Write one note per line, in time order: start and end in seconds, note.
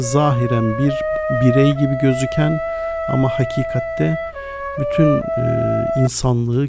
0.00 0.86 C#5
0.86 1.73 D#5
1.74 4.34 E5
4.34 4.77 C#5
4.77 5.20 D5
5.21 6.07 E5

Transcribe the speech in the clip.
zahiren bir birey gibi gözüken ama hakikatte bütün e, insanlığı